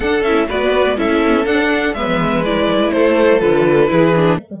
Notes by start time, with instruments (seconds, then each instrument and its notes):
0.00 cello D4, viola D4, violin A4 F#5
0.23 cello C#4, viola E4, violin E5
0.48 cello B3, viola F#4, violin B4 D5
0.96 cello C#4, viola E4, violin A4 E5
1.46 cello D4, viola D4, violin F#5
1.93 cello G#3, viola B3, violin B4 E5
2.44 viola E4, violin D5
2.90 cello A3, violin A4 C5
3.39 cello D3, viola F4, violin B4
3.87 cello E3, viola E4, violin G#4
4.15 viola D4